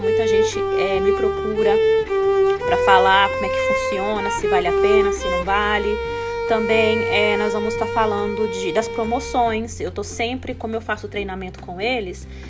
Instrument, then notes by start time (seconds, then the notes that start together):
violin
0.00 A4
0.53 G4
1.54 A4
2.08 G4
2.60 B4
3.10 C5
4.15 A#4
4.42 G#4
4.65 G4
5.19 C5
5.46 A#4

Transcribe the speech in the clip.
Muita gente é, me procura para falar como é que funciona, se vale a pena, se não vale. Também é, nós vamos estar tá falando de, das promoções. Eu tô sempre, como eu faço treinamento com eles,